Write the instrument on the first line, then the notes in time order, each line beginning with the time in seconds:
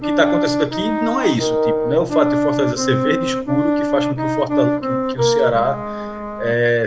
bassoon
0.00 D4
0.69 D#4
1.37 D#3
2.08 D4
2.75 C4
3.45 D4
4.16 D#4
4.48 D4
4.81 C4
5.17 A#3
5.53 G#3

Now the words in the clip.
que está acontecendo aqui não é isso. Tipo, não é o fato de Fortaleza ser verde escuro que faz com que o, Fortaleza, que, que o Ceará é,